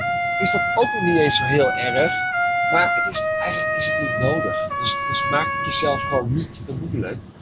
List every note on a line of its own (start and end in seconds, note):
0.00 0.78 F5
0.80 1.58 G#5
1.59 2.33 F#5
2.33 3.11 F5
3.13 4.69 D#5
4.69 6.25 C#5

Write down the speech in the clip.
is dat ook nog niet eens zo heel erg, maar het is, eigenlijk is het niet nodig. Dus, dus maak het jezelf gewoon niet te moeilijk.